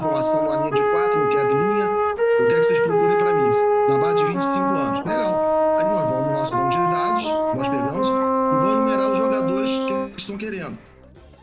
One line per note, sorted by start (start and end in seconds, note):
0.00 0.71 D#4
0.71 2.16 G#4
2.17 2.89 A#4
2.89 4.33 G#4
4.33 5.05 C#4
5.06 6.51 D#4
6.51 7.23 F4
7.23 7.57 D#4
7.57 7.93 C#4
7.93 10.10 C4